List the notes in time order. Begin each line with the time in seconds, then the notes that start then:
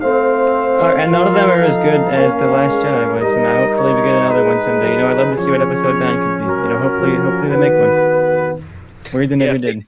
0.00 A3 C4 C5 F5
1.06 F3 F4 A#4
1.59 D#4 A4
2.13 A#3 C#4 A#4
2.67 G#3
3.19 G3 D#4 D#5
3.77 C#5
4.29 G#3 G#4 B4
4.81 F#3
5.35 F3 C#4 C#5
6.43 F#3 F#4 A#4
6.97 F3
7.47 D#3 B3 B4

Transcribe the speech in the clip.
Uh, and none of them are as good as the Last Jedi was, and I hopefully we get another one someday. You know, I'd love to see what Episode Nine could be. You know, hopefully, hopefully they make one. Weird they Yeah, never if, they, did.